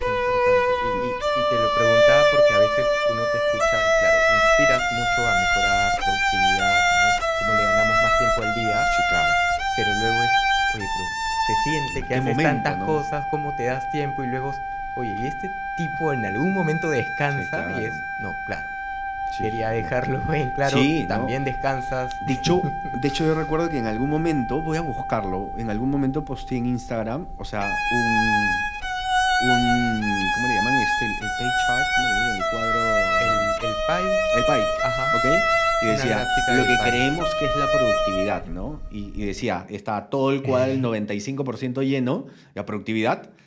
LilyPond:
\new Staff \with { instrumentName = "violin" } { \time 4/4 \tempo 4 = 50 b'4 d''2 e''4 | f''4 g''8 f''8 e''4 f''4 | g''4 a''4 g''2~ | g''1~ |
g''1~ | g''2. gis''4 | fis''4 gis''4 fis''4 e''4 | dis''4 e''4 fis''4 dis''4 | }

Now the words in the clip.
Qué importante. Y, y, te lo preguntaba porque a veces uno te escucha y claro, inspiras mucho a mejorar productividad, ¿no? Cómo le ganamos más tiempo al día. Sí, claro. Pero luego es, oye, pero se siente que haces tantas cosas, cómo te das tiempo y luego, oye, ¿y este tipo en algún momento descansa? Y es, no, claro. Quería dejarlo en claro, también descansas. De hecho, de hecho, yo recuerdo que en algún momento, voy a buscarlo, en algún momento posté en Instagram, o sea, un, un ¿cómo le llaman? Este, el, pay chart, ¿cómo le dicen? El cuadro... El, el pie. El pie, Ajá. ¿ok? Y decía, lo que creemos que es la productividad, ¿no? Y, decía, está todo el cuadro, el 95% lleno, la productividad,